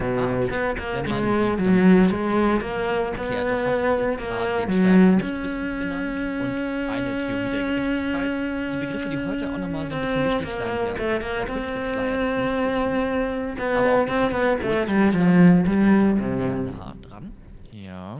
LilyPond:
\new Staff \with { instrumentName = "cello" } { \time 4/4 \tempo 4 = 115 b,4 b8 ais8 gis4 fis4 | gis4 ais4 b2 | ais4 fis4 cis'2~ | cis'1~ |
cis'2. c'4 | ais4 a8 ais8 c'2~ | c'2 b4 c'8 b8 | a8 g8 f4 g4 c4 | }